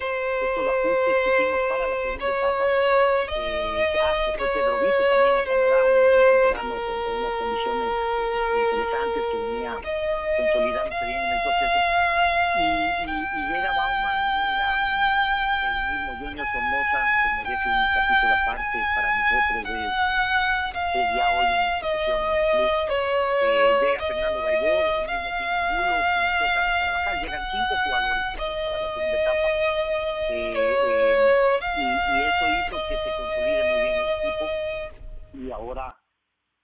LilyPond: \new Staff \with { instrumentName = "violin" } { \time 4/4 \tempo 4 = 55 c''2 cis''4 dis''4 | cis''4 c''4 ais'2~ | ais'4 dis''4 f''2 | g''2. gis''4 |
g''4 gis''4 fis''4 f''4 | dis''4 cis''4 dis''4 f''4~ | f''4 fis''4 dis''2 | cis''4 f''4 dis''2 | }